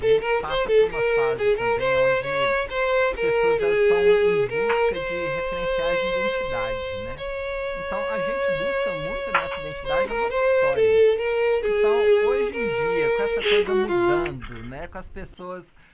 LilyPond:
\new Staff \with { instrumentName = "violin" } { \time 4/4 \tempo 4 = 134 a'8 ais'8 c''8 a'8 ais'4 gis'8 ais'8 | c''4 cis''4 c''4 ais'4 | gis'2 ais'4 c''4~ | c''1 |
cis''1~ | cis''2 c''8 ais'8 c''4 | a'4 ais'4 gis'2 | ais'2 gis'8 fis'8 f'4 | }